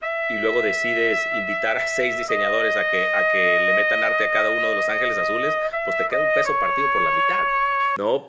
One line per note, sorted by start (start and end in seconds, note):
0.01 2.28 E5
2.28 5.70 D#5
5.72 6.10 E5
6.10 6.45 D#5
6.45 7.96 C#5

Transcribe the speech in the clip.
y luego decides invitar a seis diseñadores a que, a que le metan arte a cada uno de los ángeles azules, pues te queda un peso partido por la mitad, ¿no?